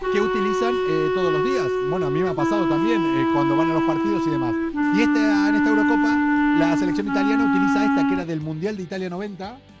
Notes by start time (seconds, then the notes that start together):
0.01 F#4
2.36 E4
4.73 D4
7.04 C#4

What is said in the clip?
que utilizan eh, todos los días. Bueno, a mí me ha pasado también eh, cuando van a los partidos y demás. Y este, en esta Eurocopa, la selección italiana utiliza esta que era del Mundial de Italia 90,